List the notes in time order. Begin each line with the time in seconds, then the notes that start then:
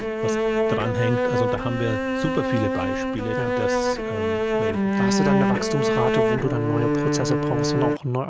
0.00 A3
0.82 B3
1.58 C4
3.18 B3
3.96 A3
4.74 G3
5.58 A3
6.40 D3